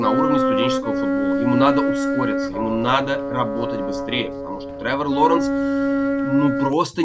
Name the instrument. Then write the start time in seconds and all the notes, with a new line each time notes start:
bassoon
0.00 C4
0.81 C#4
2.51 C#3
5.08 C#4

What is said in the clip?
на уровне студенческого футбола. Ему надо ускориться, ему надо работать быстрее, потому что Тревор Лоренс ну просто